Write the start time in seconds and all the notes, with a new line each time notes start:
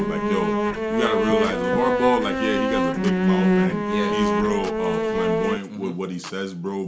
0.00 G#3
0.75 A3
1.50 B3
2.22 C4
2.95 F#3
3.70 G#3
4.46 A3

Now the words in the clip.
Like, yo, you gotta realize LaVar Ball, like, yeah, he has a big mouth and Yeah. he's real uh, flamboyant with what he says, bro.